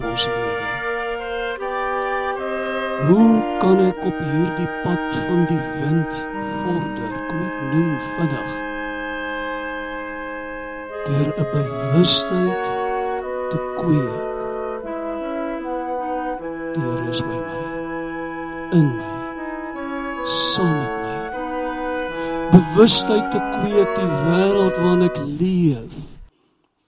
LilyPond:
<<
  \new Staff \with { instrumentName = "flute" } { \time 4/4 \tempo 4 = 76 f''2 g''4 dis''4 | f''4 g''2. | ais''4 gis''2.~ | gis''4.~ gis''16 dis''4 e''4 fis''16~ |
fis''8. dis''2 e''4 fis''16~ | fis''8. gis''2.~ gis''16~ | gis''2 fis''2 | gis''4 fis''4 e''4 dis''4 | }
  \new Staff \with { instrumentName = "oboe" } { \time 4/4 d''4. c''8 d''4 c''4 | ais'1~ | ais'4 c''2.~ | c''2~ c''8. cis''4~ cis''16~ |
cis''8. b'2.~ b'16~ | b'1~ | b'4 cis''2 b'4~ | b'4 ais'8 b'8 cis''8 ais'8 b'4 | }
  \new Staff \with { instrumentName = "clarinet" } { \time 4/4 ais'2 g'2 | f'4 dis'2.~ | dis'1~ | dis'4.~ dis'16 gis'2 fis'16~ |
fis'2~ fis'8. e'4~ e'16~ | e'16 dis'8 e'2.~ e'16~ | e'2. dis'4 | e'8 dis'8 cis'4 fis'2 | }
  \new Staff \with { instrumentName = "bassoon" } { \time 4/4 ais2 b4 c'4 | d'4 dis'2. | g4 gis2.~ | gis2~ gis8. cis'4 ais16~ |
ais8. b4 a4 gis8 cis'8 b16~ | b8. e2.~ e16 | e'8 dis'8 cis'8 b8 a4 b4 | e4 fis8 gis8 ais8 fis8 b4 | }
>>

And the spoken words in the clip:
ons lewe? Hoe kan ek op hierdie pad van die wind vorder? Kom ek noem vinnig. Deur 'n bewustheid te kweek. Die Here is by my in my saam met my. Bewustheid te kweek die wêreld waarin ek leef